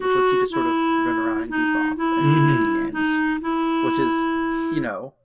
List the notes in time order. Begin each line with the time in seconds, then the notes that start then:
0.00 F#4
0.49 E4
1.48 D#4
1.96 E4
2.91 D#4
3.40 E4